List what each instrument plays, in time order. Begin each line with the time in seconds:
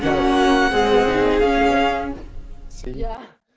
0.00 cello A#3, viola C#4, violin F#4 F#5
0.71 viola G#3, cello C4, violin G#4
1.07 viola D#4
1.38 cello C#4, viola C#4, violin F5